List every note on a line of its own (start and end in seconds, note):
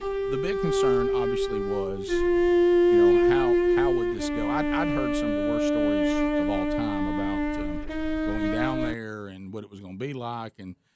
0.00 2.07 G4
2.07 4.17 F4
4.17 7.86 D4
7.88 8.94 D#4